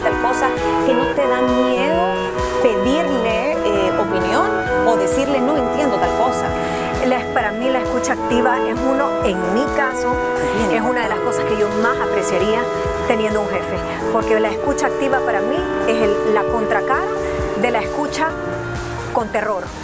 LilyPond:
<<
  \new Staff \with { instrumentName = "clarinet" } { \time 4/4 \tempo 4 = 103 b'4. cis''8 dis''4 cis''4 | dis''2 e''4 fis''4~ | fis''8 e''2.~ e''8~ | e''2 cis''4 e''4 |
fis''2. e''4~ | e''1 | cis''4 d''2.~ | d''1 | }
  \new Staff \with { instrumentName = "saxophone" } { \time 4/4 fis'4 gis'8 ais'8 b'4 ais'4 | b'2. cis''4 | b'4 gis'2.~ | gis'4 b'4 a'4 b'4 |
cis''4 b'2.~ | b'1 | a'1~ | a'1 | }
  \new Staff \with { instrumentName = "clarinet" } { \time 4/4 dis'4 e'4 fis'2~ | fis'2 e'2 | dis'4 b2.~ | b4 e'2.~ |
e'2 dis'4 gis'4~ | gis'1 | e'4 fis'2.~ | fis'1 | }
  \new Staff \with { instrumentName = "bassoon" } { \time 4/4 b4 e4 b4 fis4 | b4 fis4 gis4 a4 | b4 e2.~ | e4 gis4 a4 gis4 |
a4 b2 e4~ | e1 | a4 d2.~ | d1 | }
>>